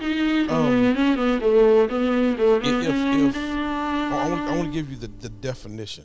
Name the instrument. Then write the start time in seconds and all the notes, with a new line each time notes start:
viola
0.00 D#4
0.49 B3
0.95 C#4
1.16 B3
1.40 A3
1.89 B3
2.38 A3
2.61 B3
2.84 C#4
3.33 D4